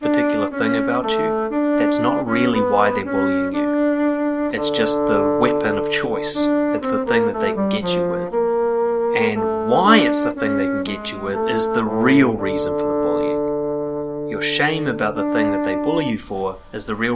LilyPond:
\new Staff \with { instrumentName = "bassoon" } { \time 4/4 \tempo 4 = 119 d'4 cis'4 a4 d'4~ | d'8 cis'8 b4 cis'4 d'4~ | d'4 d2.~ | d8 d'4 c'8 ais8 a8 g8 f8~ |
f8 ais2 a4 d'8~ | d'8 cis'4 gis4 a4 a,8~ | a,8 d2.~ d8~ | d2 d'2 | }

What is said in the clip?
particular thing about you, that's not really why they're bullying you. It's just the weapon of choice. It's the thing that they can get you with. And why it's the thing they can get you with is the real reason for the bullying. Your shame about the thing that they bully you for is the real